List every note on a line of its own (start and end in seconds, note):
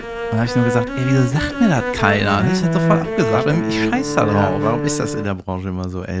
0.00 0.44 A#3
0.46 0.87 B3
0.87 1.31 C#4
1.35 1.52 D4
1.52 1.74 C#4
1.77 1.97 B3
1.97 2.19 A3
2.20 2.39 G#3
2.39 2.61 F#3
2.61 3.04 E3
3.04 3.48 A3
3.53 3.93 A2
3.93 5.25 D3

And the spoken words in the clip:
Und dann habe ich nur gesagt, ey, wieso sagt mir das keiner? Da hätte ich jetzt sofort abgesagt, weil ich scheiß da Ja, drauf. warum ist das in der Branche immer so, ey?